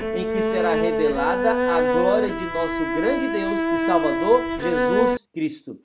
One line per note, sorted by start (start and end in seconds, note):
0.00 1.14 A3
1.14 2.29 B3
2.29 4.59 E4
4.60 5.17 B3